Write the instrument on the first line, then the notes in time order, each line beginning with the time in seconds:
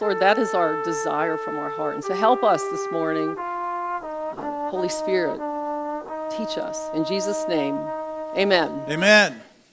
trombone
0.01 A4
2.02 G4
3.36 F4
4.01 D#4
4.41 D4
4.73 D#4
5.37 D4
6.08 D#4